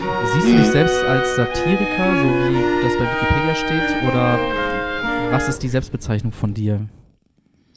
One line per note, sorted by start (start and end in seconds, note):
0.00 0.51 F#3
0.00 1.51 F#4
0.00 0.48 A#4
0.00 0.50 A#5
0.48 1.99 B3
0.48 1.99 D#5
0.48 1.49 F#5
1.49 1.78 F4
1.49 2.49 G#5
1.78 2.03 D#4
1.99 2.50 C#4
1.99 3.04 F4
1.99 2.26 C#5
2.27 2.52 B4
2.53 3.03 D4
2.53 4.04 A#4
2.53 3.03 A#5
3.03 3.78 D#4
3.03 5.04 D#4
3.03 4.54 G5
3.79 4.03 D4
4.03 4.28 C4
4.03 5.02 C5
4.29 4.52 A#3
4.52 5.02 G#3
4.52 5.56 F5
5.02 5.53 A#3
5.02 5.55 D4
5.02 5.27 A#4
5.29 5.54 G#4